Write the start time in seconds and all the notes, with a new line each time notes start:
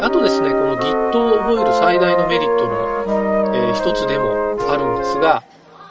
0.00 C#4 D#4 G4 D#5
0.75 C4 F#4 A4
1.17 A#3 A#4
1.53 A3 F4 C5 F5
1.92 F3 D#5
2.28 A#3 A#4 C#5
2.66 G#3
3.04 G3 D#4 D#5
3.43 C#5
3.79 G#3 G#4 C5
4.57 C#3 F4 A#4
4.98 C5
5.14 C#5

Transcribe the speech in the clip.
あとですね、この Git を覚える最大のメリットの、えー一つでもあるんですが、